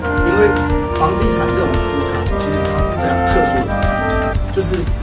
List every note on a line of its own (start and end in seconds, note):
0.00 0.67 A#2
0.00 0.70 F4
0.00 0.69 A#4
0.06 0.88 D4
0.67 1.53 A#3
0.67 2.95 A#4
0.67 2.24 D5
0.88 2.26 F4
1.57 2.26 A3
2.28 2.95 G3
2.28 2.95 G4
2.28 2.96 D#5
2.95 3.64 F3
2.95 3.64 C4
2.95 3.64 A4
2.95 3.65 F5
3.65 3.98 G3
3.65 3.97 A#3
3.65 4.33 G4
3.65 4.33 D#5
3.97 4.33 A3
3.97 4.32 C4